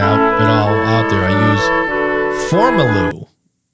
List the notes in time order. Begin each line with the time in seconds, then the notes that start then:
0.00 A2 C#4 E4 A4
0.30 D4 B4
0.60 A3 E4 A4 C#5
0.92 G#3
1.24 F#3 D4 D5
1.53 E3 E4 C#5
1.85 D3 F#4 B4
2.49 E3 E4 G#4
2.83 D4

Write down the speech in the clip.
out at all out there. I use Formaloo.